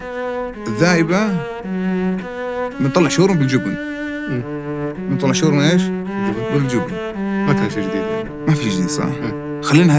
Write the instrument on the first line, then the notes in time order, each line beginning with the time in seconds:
cello
0.00 B3
0.54 G#3
1.11 A#3
1.63 F#3
2.22 B3
2.72 C#4
3.29 D4
4.40 D3
4.96 F#3
6.06 G3
6.33 A3
6.61 B3
6.89 A3
7.14 G3
7.70 A3
8.27 D3